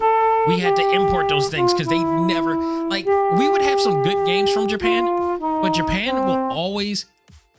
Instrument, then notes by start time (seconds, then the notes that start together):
saxophone
0.00 A4
0.60 G4
1.54 F4
1.82 E4
3.02 G4
4.78 F4
5.38 D#4
6.03 C4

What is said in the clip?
We had to import those things because they never like we would have some good games from Japan, but Japan will always